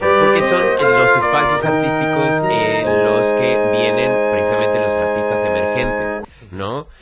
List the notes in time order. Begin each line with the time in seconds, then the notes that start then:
0.00 G3 G4 B4 D5
0.38 C4 C5 D#5
0.59 A#3
0.79 A3 F4 F5
1.19 A#3 A#4 D5
1.59 D#3 D#4 G5
2.41 F#3 A#5
2.81 G#3 C5 G#5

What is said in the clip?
porque son los espacios artísticos en los que vienen precisamente los artistas emergentes, ¿no?